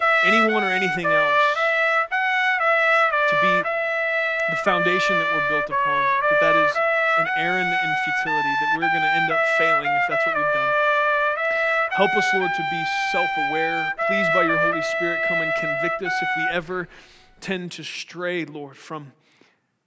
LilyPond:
\new Staff \with { instrumentName = "trumpet" } { \time 4/4 \tempo 4 = 116 e''4 fis''4 d''4 e''4 | fis''4 e''4 d''4 e''4~ | e''4 d''2 cis''4 | d''4 e''4 fis''2 |
a''4 g''4 e''4 f''8 e''8 | d''2 e''4 fis''4 | g''2. e''4 | d''8 e''2~ e''8 fis''4 | }